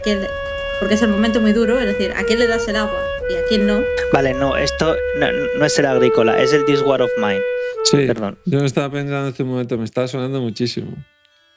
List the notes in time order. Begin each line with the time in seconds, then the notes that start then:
0.00 C#5
1.59 B4
2.17 A#4
2.68 C#5
3.21 B4
4.28 C#5
4.82 B4
5.89 A4
6.94 B4
7.75 A4